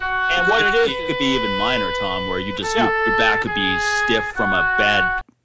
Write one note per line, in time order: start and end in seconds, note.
0.00 0.87 F#4
0.87 2.60 B4
2.62 3.46 A4
3.46 4.33 G#4
4.35 5.21 F#4